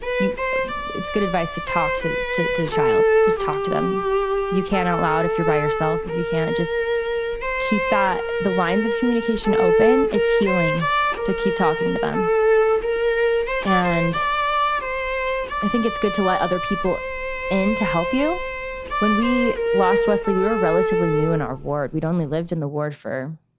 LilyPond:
\new Staff \with { instrumentName = "viola" } { \time 4/4 \tempo 4 = 89 b'8 c''8 d''4. c''8 b'4 | a'4 g'2 a'4~ | a'4 ais'2 c''4 | ais'2 a'4 ais'8 c''8 |
d''8 ais'4. a'4 ais'4 | c''16 d''16 c''8 d''4 c''4 d''4~ | d''4 c''2. | d''8 c''8 ais'4 a'2 | }